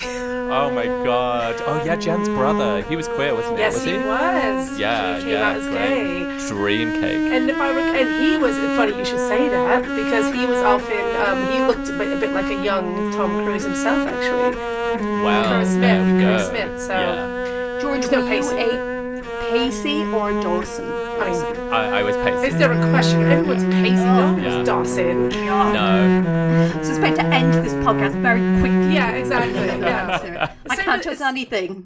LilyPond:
\new Staff \with { instrumentName = "cello" } { \time 4/4 \tempo 4 = 64 b4. ais8 gis4 ais4 | c'4 cis'2 dis'4 | e'8 dis'8 cis'8 b4 cis'8 b8 ais8 | c'8 cis'4 gis4 cis'8 b8 ais8 |
gis8 fis4 b2~ b8~ | b8 ais8 gis4 ais4 b4 | e4 fis4 b,4 gis8 fis8 | e8 dis8 e8 cis8 fis4 b,4 | }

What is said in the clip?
Oh my god. Oh yeah, Jen's brother. He was queer, wasn't he? yes, was he, was. Yeah, he came yeah, out as great. gay. Dream cake. And if I rec- and he was funny, you should say that because he was often um, he looked a bit, a bit like a young Tom Cruise himself, actually. Well, Kerr Smith, there we Kerr go. Smith, so- Yeah, George, There's no were you Pacey, a Pacey or a Dawson I mean, person? I, I was Pacey. Is there a question? Everyone's Pacey. no one Yeah. was Dawson. No. Suspect to end this podcast very quickly. Yeah, exactly, give me another yeah. I Same can't trust anything.